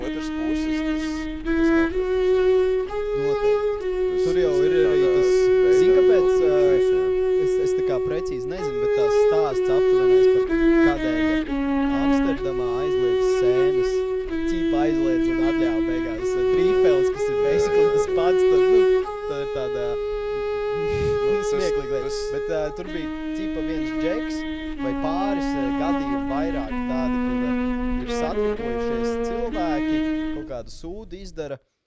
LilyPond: \new Staff \with { instrumentName = "viola" } { \time 4/4 \tempo 4 = 63 dis'4. e'8 fis'4 gis'4 | fis'1~ | fis'4 gis'4 fis'4 e'8 dis'8 | cis'4 fis'2 e'4~ |
e'4 fis'4 gis'4 fis'4 | gis'1 | dis'2 cis'2 | b4. ais16 gis16 ais4 dis'4 | }